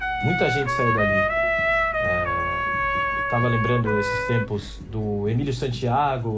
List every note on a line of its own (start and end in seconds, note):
0.00 0.64 F#5
0.65 0.97 C#5
0.97 1.29 D#5
1.29 1.93 E5
1.93 2.25 D#5
2.25 3.84 C#5
3.85 4.49 B4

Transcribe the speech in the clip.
Muita gente saiu dali. É, tava lembrando esses tempos do Emílio Santiago.